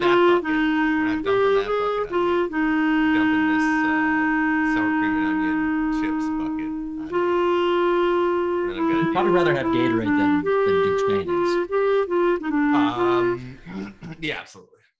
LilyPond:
\new Staff \with { instrumentName = "clarinet" } { \time 4/4 \tempo 4 = 144 f'4 dis'2 g'4 | gis'4 f'4 dis'2~ | dis'1~ | dis'1~ |
dis'4 f'2.~ | f'4 e'4 f'4 e'4 | d'4 g'2 f'4 | g'4 f'8. dis'16 d'4 f'4 | }